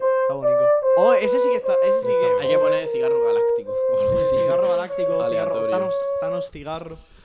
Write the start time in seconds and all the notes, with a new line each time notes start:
0.00 C5
0.42 D5
0.82 C5
1.20 B4
1.63 C5
2.02 B4
2.41 C5
2.82 A#4
3.65 C5
4.87 C#5